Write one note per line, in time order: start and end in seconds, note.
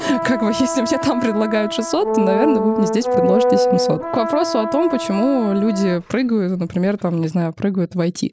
0.00 2.00 E4
2.00 3.00 A3
3.00 4.00 B3
4.00 6.00 E4